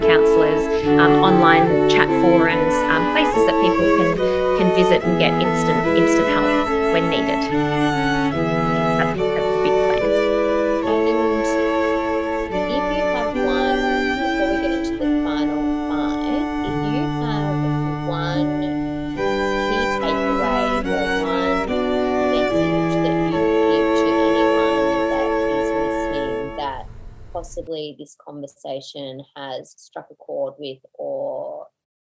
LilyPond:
<<
  \new Staff \with { instrumentName = "violin" } { \time 4/4 \tempo 4 = 72 a'2. b'4 | cis''4 dis''4 e''2~ | e''4 fis''4 e''4 d''4~ | d''4 cis''2 d''4 |
g''2 fis''2~ | fis''2. g''4 | e''4 fis''8 e''8 d''2 | cis''1 | }
  \new Staff \with { instrumentName = "flute" } { \time 4/4 e'4 fis'8 g'8 a'4. gis'8 | a'8 cis''8 b'8 a'8 gis'8 a'8 b'4 | a'2 gis'4 a'4 | b'4 a'2. |
g'4 a'2.~ | a'2. b'4~ | b'4 ais'4 fis'4 gis'4 | a'1 | }
  \new Staff \with { instrumentName = "viola" } { \time 4/4 cis'4 d'8 e'8 fis'8 e'8 d'4 | e'4 fis'4 b4 e'8 d'8 | cis'4 d'8 cis'8 b4 fis'4 | e'2. d'4~ |
d'4 e'4 d'2~ | d'1 | cis'8 b8 cis'4 d'4 e'4~ | e'1 | }
  \new Staff \with { instrumentName = "tuba" } { \time 4/4 a4 d4 d'8 c'8 b4 | a8 gis8 fis4 e4 gis4 | a4 d4 e4 fis4 | gis4 a2 fis4 |
b4 cis'4 d'2 | d2 d'4 g4~ | g4 fis4 b4 e4 | a1 | }
>>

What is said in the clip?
counsellors, um, online chat forums, um, places that people can can visit and get instant instant help when needed. Amazing. That's, that's the big plans. And if you have one, before we get into the final five, if you have one key takeaway or one message that you give to anyone that is listening that possibly this conversation has struck a chord with or